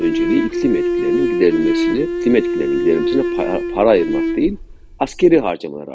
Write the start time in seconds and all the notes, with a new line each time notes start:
0.00 E4
0.50 F4
1.50 E4
1.97 F4
3.97 E4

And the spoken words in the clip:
önceliği iklim etkilerinin giderilmesini, iklim etkilerinin giderilmesine para, para ayırmak değil, askeri harcamaları